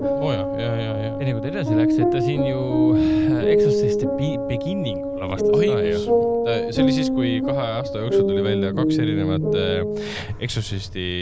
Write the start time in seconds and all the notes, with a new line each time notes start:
0.00 C#4
1.66 D#4
2.00 F4
2.36 C#4
2.69 D#4
3.40 G#3
4.01 C#4
5.37 G#3
6.06 A#3
6.75 C4
7.42 C#4
8.09 G3
8.74 D#3
9.43 G#3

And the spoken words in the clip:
oh ja, ja, ja, ja. enne kui ta edasi läks, et ta siin ju äh, Exorcist Be- Beginningu lavastas ka ju. ta, see oli siis, kui kahe aasta jooksul tuli välja kaks erinevat äh, Exorcisti